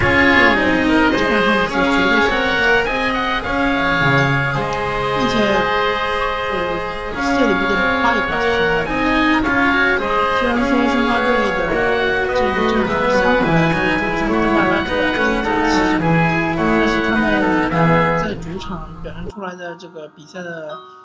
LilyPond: <<
  \new Staff \with { instrumentName = "oboe" } { \time 4/4 \tempo 4 = 105 cis''4 dis''2 f''4 | fis''4 gis''8 fis''8 f''2 | dis''1~ | dis''8 f''2 fis''4 gis''8~ |
gis''8 f''4 dis''4 f''4.~ | f''8 fis''4 dis''4 e''8 fis''8 gis''8~ | gis''4 fis''2. | gis''4 fis''2 e''4 | }
  \new Staff \with { instrumentName = "oboe" } { \time 4/4 gis'4. ais'8 c''4 cis''4~ | cis''4 dis''4 cis''2 | c''1~ | c''8 cis''2. dis''8~ |
dis''8 cis''4 c''4 cis''4.~ | cis''4. b'2~ b'8~ | b'4 cis''4 b'4 a'4 | gis'4 cis''4 b'8 a'8 gis'4 | }
  \new Staff \with { instrumentName = "cello" } { \time 4/4 f'4 dis'4 gis'2 | ais'4 gis'2.~ | gis'1~ | gis'2~ gis'8 ais'4 dis'8~ |
dis'8 f'8 fis'8 gis'2~ gis'8~ | gis'8 fis'2 b4 e'8 | dis'8 e'4. dis'8 cis'8 dis'4 | e'2 dis'4 b4 | }
  \new Staff \with { instrumentName = "double bass" } { \time 4/4 cis'4 c'4 gis4 cis'4 | c'8 ais8 c'4 cis'4 cis4 | gis1~ | gis8 cis'4 c'4 ais4 c'8~ |
c'8 cis'4 gis4 cis'4 b8~ | b8 ais4 b8 a8 gis8 fis8 e8 | fis8 gis8 a8 fis8 b8 a8 gis8 fis8 | e4 a4 b4 e4 | }
>>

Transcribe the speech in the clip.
这这两场比赛绝对是硬仗，嗯，并且，呃，这里不得不夸一夸申花队。虽然说申花队的呃阵阵容相对来说，除了像登巴巴之外还是比较齐整的，但是他们嗯在主场表现出来的这个比赛的